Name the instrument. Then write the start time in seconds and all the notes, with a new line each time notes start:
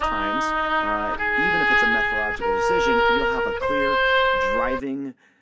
oboe
0.00 D#4
1.17 G#4
2.40 A#4
3.61 C5